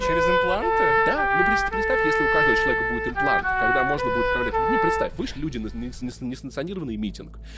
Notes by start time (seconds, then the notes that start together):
0.00 B4
0.60 A4
1.16 G4
1.71 A4
3.14 G4
3.42 F#4
3.97 B4
4.52 A4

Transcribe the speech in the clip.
Через импланты? Да, ну представь, если у каждого человека будет имплант, когда можно будет управлять людьми, представь, вышли люди на несанкционированный митинг.